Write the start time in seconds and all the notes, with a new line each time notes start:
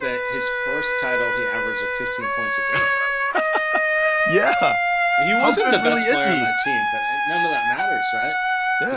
0.01 B4
2.21 C#5
3.34 D#5
4.44 F5
5.59 F#5
6.64 G#5
7.77 F#5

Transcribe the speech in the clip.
that his first title he averaged a 15 points a game? yeah. He wasn't the best really player on that team, but none of that matters, right? Yeah.